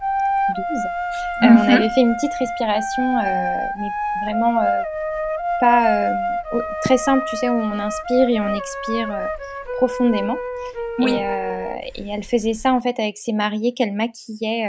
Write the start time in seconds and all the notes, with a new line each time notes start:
0.00 G5
0.54 F5
2.71 G5
3.75 G#5
4.30 F5
4.83 D#5
5.36 F5
6.43 D#5
8.03 F5
8.31 D#5
8.57 C#5
9.10 D#5
9.38 C#5
9.66 B4
10.74 A#4